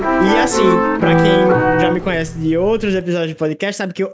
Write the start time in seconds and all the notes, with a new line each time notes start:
0.00 C4 E4 G4
0.26 B3 D4
0.49 A3 C4 F#4 A4
0.80 D#4
0.99 E3 B3 E4 G4
1.49 B2 D#4 F#4